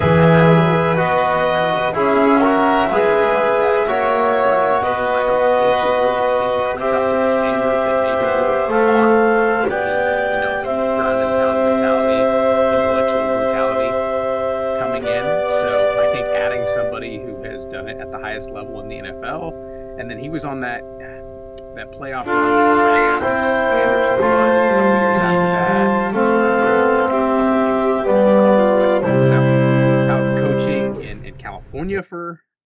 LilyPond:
<<
  \new Staff \with { instrumentName = "clarinet" } { \time 4/4 \tempo 4 = 62 e''4 dis''4 e''2~ | e''4 dis''2 e''4~ | e''4 f''4 g''4 e''4~ | e''2.~ e''8 d''8~ |
d''4. e''2~ e''8~ | e''2. f''4 | g''4 a''2 f''4 | e''4 d''4 c''2 | }
  \new Staff \with { instrumentName = "violin" } { \time 4/4 b'2 gis'8 ais'8 b'4 | cis''4 b'2 c''4~ | c''2 d''4 c''4~ | c''2.~ c''8 d''8~ |
d''4. c''2~ c''8~ | c''2. a'4 | c''2. a'4 | g'4. f'8 e'2 | }
  \new Staff \with { instrumentName = "trombone" } { \time 4/4 gis'4 fis'4 e'8 fis'8 gis'4 | fis'2. g'4~ | g'4 a'4 g'2~ | g'1~ |
g'1~ | g'2. f'4 | e'4 f'2 c'4~ | c'4 b4 g2 | }
  \new Staff \with { instrumentName = "double bass" } { \time 4/4 e4 b4 cis'4 gis4 | ais4 b2 c'4~ | c'8 b8 a4 b4 c'4~ | c'2.~ c'8 b8~ |
b4. c'2~ c'8~ | c'2. d'4 | c'8 ais8 a8 g8 f8 g8 a8 b8 | c'4 g4 c2 | }
>>